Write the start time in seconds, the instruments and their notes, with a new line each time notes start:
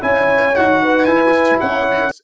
0.00 tuba C#4, trombone E4, horn C#5, trumpet G#5
0.55 tuba D#4, trombone F#4, trumpet F#5
0.82 horn B4
1.04 trombone E4, tuba E4, trumpet G#5
1.60 tuba C#4, horn C#5, trumpet F#5